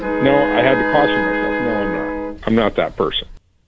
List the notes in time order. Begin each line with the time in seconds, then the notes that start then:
0.00 G#3 D#4 G#4 B4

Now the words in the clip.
no, I had to caution myself. No, I'm not. I'm not that person.